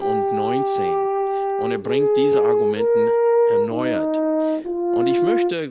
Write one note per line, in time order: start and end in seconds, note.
0.00 1.83 G4
1.84 2.76 G#4
2.76 3.68 A#4
3.70 4.63 D#4
4.64 5.53 F4